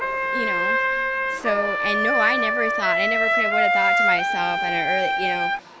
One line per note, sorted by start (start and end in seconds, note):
0.00 1.40 C5
1.44 2.81 D5
2.81 3.51 E5
3.51 4.18 F5
4.18 5.58 G5